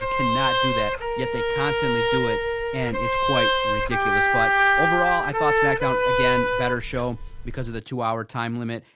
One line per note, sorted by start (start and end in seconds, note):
0.00 0.97 C5
0.99 2.92 A#4
2.92 3.89 C5
3.89 5.32 G4
5.32 5.80 A4
5.80 6.77 B4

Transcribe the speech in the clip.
You cannot do that. Yet they constantly do it and it's quite ridiculous. But overall, I thought SmackDown again better show because of the two hour time limit,